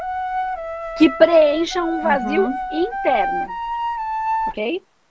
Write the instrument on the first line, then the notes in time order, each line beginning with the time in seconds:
flute
0.00 F#5
0.55 E5
1.68 F#5
2.90 G5
3.47 A#5
3.97 A5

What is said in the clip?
que preencha um vazio uhum. interno ok?